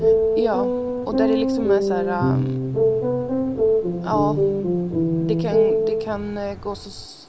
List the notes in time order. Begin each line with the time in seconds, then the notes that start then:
0.00 A3
0.52 B3
1.12 C4
1.63 G3
2.20 C3
2.74 A3
3.01 B3
3.28 C4
3.57 A3
3.83 F3
4.12 D3
4.35 G3
4.63 F3
4.92 E3
5.51 A3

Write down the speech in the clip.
Ja, och där det liksom är så här... um, ja, det kan, det kan eh, gå så...